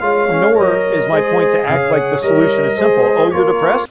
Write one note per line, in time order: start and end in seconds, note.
0.00 0.56 G#3
0.00 0.28 F4
0.00 1.11 C#5
0.00 0.55 F5
0.30 0.54 C#4
0.54 1.10 F#3
0.54 1.09 A#4
0.54 1.67 D#5
1.10 1.65 G#3
1.10 2.22 G#4
1.10 1.66 C5
1.67 2.22 C#3
1.67 2.75 C#5
1.67 1.92 F5
1.92 2.20 F#5
2.21 2.76 G3
2.21 2.78 A#4
2.21 3.30 D#5
2.75 3.32 G#3
2.75 3.33 G#4
2.75 3.31 C5
3.30 3.86 A#3
3.30 3.86 F4
3.30 3.86 A#4
3.30 3.85 C#5